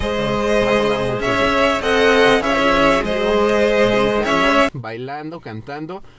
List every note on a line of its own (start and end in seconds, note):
0.00 1.19 G#3
0.00 1.81 G#4
0.00 1.22 C5
0.00 1.19 D#5
1.19 1.80 C#4
1.19 1.81 C#5
1.19 1.81 E5
1.81 2.40 C4
1.81 2.41 A4
1.81 2.42 D#5
1.81 2.43 F#5
2.40 3.01 C#4
2.40 4.68 G#4
2.40 3.03 C#5
2.40 3.03 E5
3.02 4.23 G#3
3.02 4.24 C5
3.02 4.25 D#5
4.24 4.69 C#4
4.24 4.69 C#5
4.24 4.69 E5